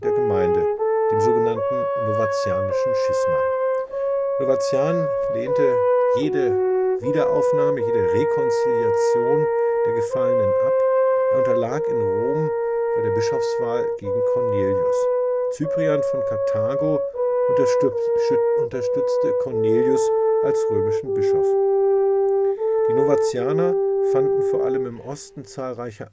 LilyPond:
\new Staff \with { instrumentName = "horn" } { \time 4/4 \tempo 4 = 77 gis'4 a'4 cis''4. c''8~ | c''4 cis''2 b'4 | fis'4 b'4 ais'2~ | ais'4 c''2 ais'4~ |
ais'2 b'2 | cis''2 b'4 ais'4 | b'4 a'2 g'4~ | g'4 a'4 g'2 | }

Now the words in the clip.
der Gemeinde, dem sogenannten novatianischen Schisma. Novatian lehnte jede Wiederaufnahme, jede Rekonziliation der Gefallenen ab, er unterlag in Rom bei der Bischofswahl gegen Cornelius. Cyprian von Karthago unterstützte Cornelius als römischen Bischof. Die Novatianer fanden vor allem im Osten zahlreiche